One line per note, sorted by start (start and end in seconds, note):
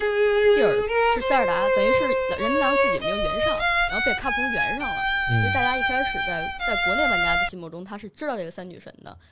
0.00 0.88 G#4
0.88 1.18 A#4
1.20 2.38 C5
2.38 2.98 C#5
3.01 3.59 D#5
3.59 3.89 F5
3.89 4.19 F#5
4.23 4.79 G#5
4.79 6.59 G5
6.59 7.49 F5